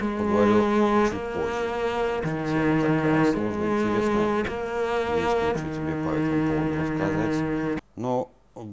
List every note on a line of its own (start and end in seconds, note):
0.00 1.11 G#3
1.11 2.22 A#3
2.23 3.33 D#3
3.33 4.44 G#3
4.47 5.55 A#3
5.55 7.77 D#3